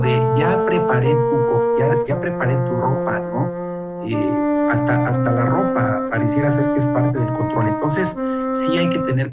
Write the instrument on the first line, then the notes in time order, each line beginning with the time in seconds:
bassoon
0.00 A3
1.03 A#3
2.09 F3
4.09 D4
5.09 C4
6.14 D4
7.14 D#4
8.14 C4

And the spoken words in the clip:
de ya preparé tu, ya, ya preparé tu ropa, ¿no? Eh, hasta, hasta la ropa pareciera ser que es parte del control. Entonces, sí hay que tener